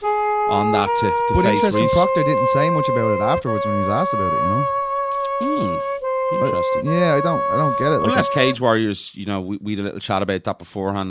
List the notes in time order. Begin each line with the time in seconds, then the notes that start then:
0.01 G#4
0.84 A#4
1.71 C5
3.43 C#5
6.00 C5
6.83 C#5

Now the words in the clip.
on that to, to But face interesting, Rhys. Proctor didn't say much about it afterwards when he was asked about it. You know, Hmm, interesting. yeah, I don't, I don't get it. Like, Unless Cage Warriors, you know, we, we had a little chat about that beforehand.